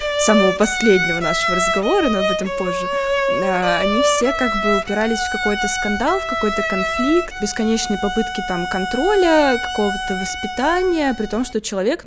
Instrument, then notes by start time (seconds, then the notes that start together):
violin
0.00 D5
0.61 F#5
1.20 E5
1.82 D#5
2.45 C#5
3.62 D5
4.24 E5
4.86 F#5
6.06 E5
7.30 F#5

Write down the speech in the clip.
самого последнего нашего разговора, но об этом позже, а, они все как бы упирались в какой-то скандал, в какой-то конфликт, бесконечные попытки там контроля, какого-то воспитания, при том, что человек,